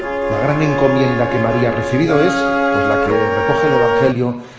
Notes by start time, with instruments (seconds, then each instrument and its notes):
0.00 bassoon C#3, cello F4, flute G#4, clarinet C#5
2.03 bassoon C#4, cello G#4, flute C#5, clarinet F5
3.08 bassoon A#3, cello A#4, clarinet G5